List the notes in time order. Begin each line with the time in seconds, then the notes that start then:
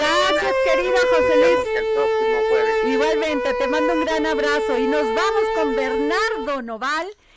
0.00 D5
0.42 C5
0.83 B4
1.64 A4
3.27 B4
4.08 A4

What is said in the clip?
Gracias, querido José Luis. El próximo jueves. Igualmente, te mando un gran abrazo y nos vamos con Bernardo Noval